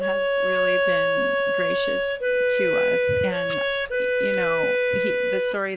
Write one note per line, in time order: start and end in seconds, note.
0.00 2.20 C#5
2.20 3.31 B4
3.31 3.87 C#5
3.90 5.56 B4